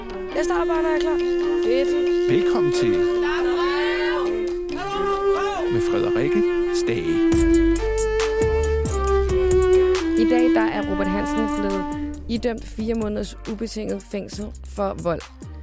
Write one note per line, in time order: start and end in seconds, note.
0.00 0.34 F#4
0.34 4.78 F4
4.79 5.54 G4
5.57 7.04 F4
7.04 7.78 E4
7.78 8.89 A4
8.91 9.27 G4
9.27 10.00 F#4
10.00 10.72 E4
10.72 12.20 D4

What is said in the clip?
Jeg starter bare, når jeg er klar. Fedt. Velkommen til Der er brev! med Frederikke Stage. I dag der er Robert Hansen blevet idømt fire måneders ubetinget fængsel for vold.